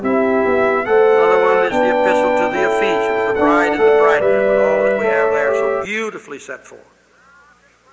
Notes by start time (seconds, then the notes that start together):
0.00 C4 E4 G4 E5
0.45 B3
0.85 A3 A4 C5 F#5
1.70 B3 D4 B4 G5
2.51 C#4 E4 A4
3.35 D4 F#5
3.77 A3 A4 D5
4.20 G3 B4 E5
5.01 A3 A4 C#5
5.46 G4